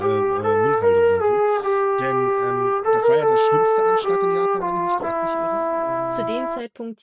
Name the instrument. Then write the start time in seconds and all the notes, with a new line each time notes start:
trombone
0.00 G4
0.43 A4
0.81 A#4
1.20 G#4
1.63 G4
2.84 A4
3.03 A#4
3.22 A4
4.03 G4
4.60 F4
5.02 E4